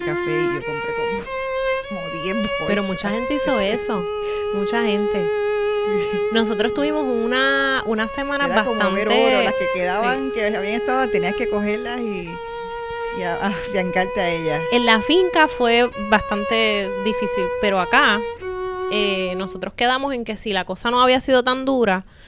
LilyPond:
\new Staff \with { instrumentName = "violin" } { \time 4/4 \tempo 4 = 98 f'4 ais'4 c''4 cis''4~ | cis''4 c''4 gis'2~ | gis'1~ | gis'4 cis''2 c''4 |
gis'1 | ais'2 b'2~ | b'2 cis''4. b'8~ | b'4 ais'4 fis'2 | }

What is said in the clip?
café y yo compré como, como 10 bolsas. Pero mucha gente hizo eso, mucha gente. Nosotros tuvimos una, una semana Era bastante... Como ver oro, las que quedaban, que habían estado, tenías que cogerlas y y a, a ella. En la finca fue bastante difícil, pero acá eh, nosotros quedamos en que si la cosa no había sido tan dura,